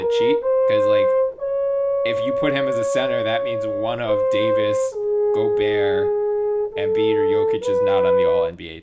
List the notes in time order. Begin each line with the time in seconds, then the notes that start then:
0.00 A#4
0.42 C5
1.38 C#5
4.05 C5
4.92 G#4
6.72 A4
7.61 B4